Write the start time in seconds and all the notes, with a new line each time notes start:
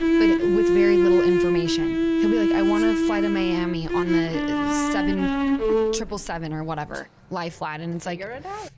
0.00 E4
0.39 F4
1.65 E4
3.89 F4
4.07 E4
4.33 D4
5.17 C#4
5.59 A3